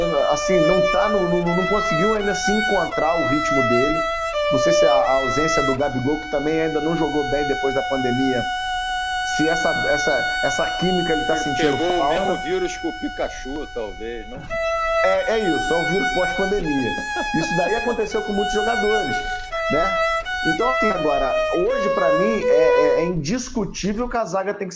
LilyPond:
\new Staff \with { instrumentName = "violin" } { \time 4/4 \tempo 4 = 83 d''2 e''4 fis''4 | e''2 d''4 e''4 | fis''1~ | fis''1~ |
fis''1 | e''4 fis''2 gis''4~ | gis''4 fis''2 e''4 | fis''8 e''8 dis''4 cis''4 b'4 | }